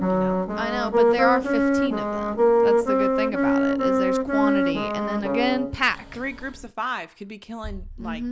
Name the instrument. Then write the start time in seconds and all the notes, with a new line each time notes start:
bassoon
0.00 F#3
0.47 G#3
0.91 A#3
1.17 C4
1.44 C#4
1.89 G#3
2.36 A#3
2.84 C4
3.31 C#4
3.77 C4
4.27 C#4
4.73 G#3
5.23 C#3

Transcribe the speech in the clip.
You know. I know, but there are 15 of them. That's the good thing about it is there's quantity, and then again pack. Three groups of five could be killing like Mm-hmm.